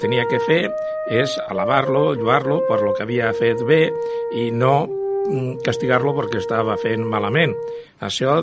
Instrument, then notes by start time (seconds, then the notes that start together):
horn
0.00 A#4
0.61 D#5
1.52 D5
1.83 C5
2.14 A#4
2.41 C5
3.05 A#4
4.85 G4
5.47 A#4